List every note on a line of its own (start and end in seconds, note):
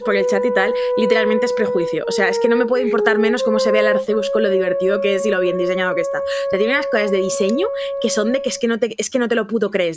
0.00 2.02 B4
2.02 2.70 A#4
2.71 3.37 G#4
3.37 4.05 C5
4.07 8.66 C#5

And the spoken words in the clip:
por el chat y tal, literalmente es prejuicio. O sea, es que no me puede importar menos cómo se ve el Arceus con lo divertido que es y lo bien diseñado que está. O sea, tiene unas cosas de diseño que son de que es que no te, es que no te lo puto crees,